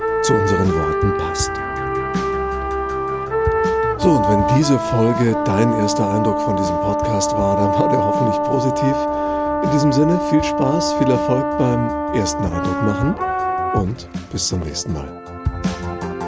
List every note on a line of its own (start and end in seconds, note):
0.00 0.66 A4
0.67 3.30 G4
3.30 3.96 A4
3.97 4.60 D4
4.60 5.26 E4
5.29 12.51 D4
12.51 13.17 C#4
13.18 13.84 F#4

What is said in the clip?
zu unseren Worten passt. So, und wenn diese Folge dein erster Eindruck von diesem Podcast war, dann war der hoffentlich positiv. In diesem Sinne viel Spaß, viel Erfolg beim ersten Eindruck machen und bis zum nächsten Mal.